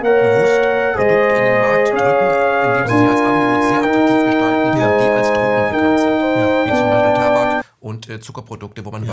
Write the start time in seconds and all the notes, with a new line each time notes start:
0.00 A#3 A#4 C#5 F#5
0.94 G#3 G#4 C5 D#5
1.90 C#4 C#5 F5
2.84 D4 F4 A#4 G#5
3.82 D#4 G5
4.78 G#3 C5 G#5
5.71 D#4 A#4 G5
6.20 C5
6.67 B3 D4 D5